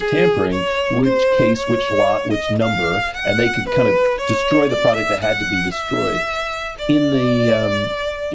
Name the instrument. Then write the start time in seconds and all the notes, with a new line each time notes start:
violin
0.00 G#4
0.51 C#5
1.04 C5
1.55 C#5
2.30 D#5
2.61 F5
3.13 F#5
3.66 B4
4.17 C#5
4.69 D5
4.94 E5
5.21 F#5
5.71 E5
6.78 D5